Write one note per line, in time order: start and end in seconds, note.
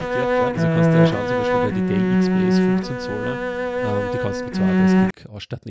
0.00 0.55 B3
0.56 1.12 E3
1.12 1.69 B3
1.70 2.81 F#3
2.81 4.51 B3
4.53 5.09 F#3